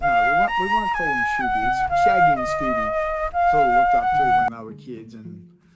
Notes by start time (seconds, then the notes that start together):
0.01 F5
0.47 A#5
0.93 G#5
1.40 F#5
1.89 F5
2.35 D#5
3.32 F5
4.01 F#5